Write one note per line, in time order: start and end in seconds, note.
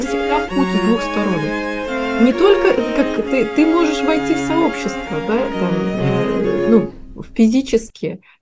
0.00 0.23 C#4
0.00 0.48 C#4
0.00 0.48 G#4
0.00 0.49 F5
0.24 0.47 D#4
0.47 0.94 F#3
0.47 0.70 F#4
0.47 1.39 C#5
0.47 0.95 A#5
0.72 0.95 F4
0.94 1.84 G#3
0.94 1.87 D#4
0.94 1.87 G#5
1.40 2.32 C5
1.84 2.30 A3
1.84 2.32 C4
1.84 2.31 F5
2.31 2.73 A#3
2.31 2.77 F4
2.31 3.01 A#4
2.31 2.77 C#5
2.73 3.19 C4
2.73 3.22 D#4
2.73 3.23 D#5
3.02 5.05 G#4
3.22 5.97 C#4
3.22 4.16 C#4
3.22 5.50 F5
4.16 4.62 C#3
4.62 4.82 C#4
4.82 5.05 C4
5.05 5.28 A#3
5.05 5.97 A#4
5.28 5.51 G#3
5.50 5.98 F#3
5.50 6.42 D#5
5.98 6.44 G#3
5.98 6.44 C4
5.98 6.90 G#4
6.43 6.90 C#3
6.43 6.90 F4
6.43 6.89 C#5